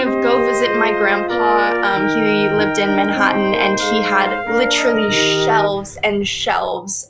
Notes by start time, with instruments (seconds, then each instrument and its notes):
0.00 tuba C4, horn G4, trumpet C5 D#5
0.34 tuba A#3
0.64 tuba G#3, horn F4
1.29 tuba A#3, trumpet A#4 D5
1.91 tuba D#3, horn D#4, trumpet G5
2.56 tuba D#4
2.85 tuba D4
3.14 tuba C4, trumpet C5
3.51 tuba A#3
3.79 tuba G#3, trumpet F5
4.44 tuba A#3, horn D4, trumpet A#4
4.76 trumpet D#5
5.08 tuba D#3, horn G4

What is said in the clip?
of go visit my grandpa. Um, he lived in Manhattan and he had literally shelves and shelves